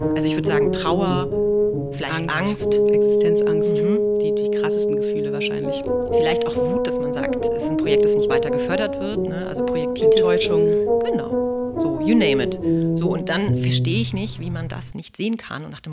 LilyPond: \new Staff \with { instrumentName = "tuba" } { \time 4/4 \tempo 4 = 138 dis4 gis8 fis8 f8 cis8 gis4 | cis2 gis2~ | gis1~ | gis4 cis'8 b8 ais4 b4~ |
b8 cis'16 b16 ais8 dis'8 gis4 ais8 b8 | cis'4 fis4 b4 a4 | gis4 ais4 b4 e'8 dis'8 | gis8 fis8 e4 fis4 b,4 | }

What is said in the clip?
Also ich würde sagen, Trauer, vielleicht Angst. Angst. Existenzangst. Mhm. Die, die krassesten Gefühle wahrscheinlich. Vielleicht auch Wut, dass man sagt, es ist ein Projekt, das nicht weiter gefördert wird. Ne? Also Projektitis. Enttäuschung. Genau. So, you name it. So, und dann verstehe ich nicht, wie man das nicht sehen kann und nach dem